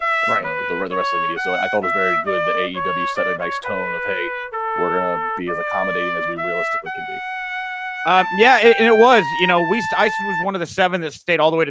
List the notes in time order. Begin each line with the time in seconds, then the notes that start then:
0.00 E5
0.43 B4
0.90 C#5
1.35 F#5
1.82 E5
2.25 D5
2.74 C#5
3.15 D5
3.40 C#5
3.63 B4
4.52 A4
5.46 D5
6.36 E5
6.85 F#5
8.16 A5
8.63 G5
9.09 A#5
9.56 A5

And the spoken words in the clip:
right? Uh, the the wrestling media. So I thought it was very good that AEW set a nice tone of hey, we're gonna be as accommodating as we realistically can be. Um, yeah, it, and it was. You know, we I was one of the seven that stayed all the way to